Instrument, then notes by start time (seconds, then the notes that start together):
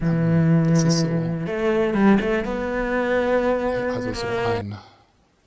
cello
0.00 E3
1.46 A3
1.94 G3
2.20 A3
2.44 B3
4.13 A#3